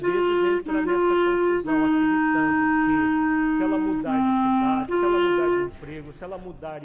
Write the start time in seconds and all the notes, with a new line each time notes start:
0.00 F4
0.66 D#4
0.85 F4
1.63 D#4
4.05 C4
4.88 F4